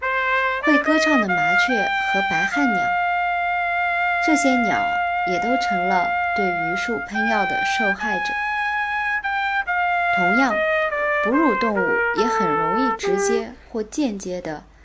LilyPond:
\new Staff \with { instrumentName = "trumpet" } { \time 4/4 \tempo 4 = 143 c''4. d''8 dis''4 f''4 | g''2 f''2~ | f''1~ | f''1~ |
f''4 g''2 gis''4~ | gis''2 g''4 f''4~ | f''4 dis''4 d''4 c''4 | ais'4 a'2 g'4 | }